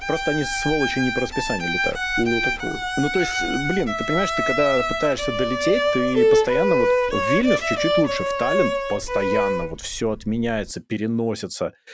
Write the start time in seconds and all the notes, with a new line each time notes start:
0.00 G5
1.32 A5
1.60 G5
1.94 F#5
2.25 G5
2.59 F#5
3.86 E5
5.17 D5
6.14 A4
6.48 B4
7.10 C#5
7.43 D5
7.61 E5
7.76 D5
8.06 C#5
9.07 B4